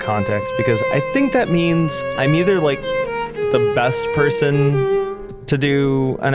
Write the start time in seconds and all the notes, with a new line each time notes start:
0.00 C5
1.45 C#5
2.82 C5
3.05 A#4
3.35 G#4
3.80 A#4
4.52 G#4
4.72 G4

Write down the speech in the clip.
context because I think that means I'm either like the best person to do an